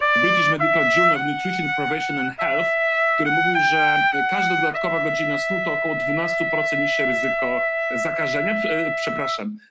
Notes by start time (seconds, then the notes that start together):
0.00 D5
0.59 E5
1.15 F#5
2.37 E5
3.25 F#5
3.54 G5
4.13 F#5
4.73 E5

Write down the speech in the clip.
British Medical Journal of Nutrition, Prevention and Health, który mówił, że każda dodatkowa godzina snu to około 12% niższe ryzyko zakażenia, e, przepraszam,